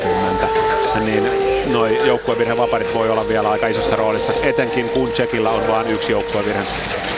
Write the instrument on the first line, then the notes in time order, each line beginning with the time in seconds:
horn
0.02 A4
1.09 G4
1.66 A4
2.24 A#4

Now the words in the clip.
40-40, niin noi joukkuevirhevaparit voi olla vielä aika isossa roolissa, etenkin kun Tsekillä on vain yksi joukkuevirhe.